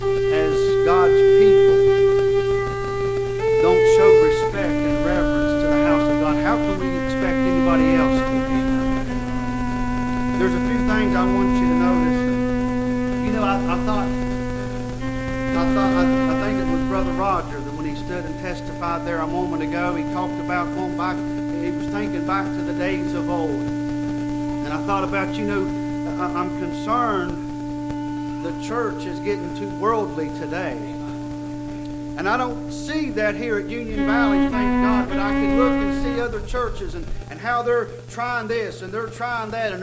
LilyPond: \new Staff \with { instrumentName = "viola" } { \time 4/4 \tempo 4 = 53 g'2. a'4 | d'2 c'2 | b1~ | b4~ b16 c'2 d'8.~ |
d'1~ | d'1~ | d'1~ | d'2 cis'8 b8 cis'4 | }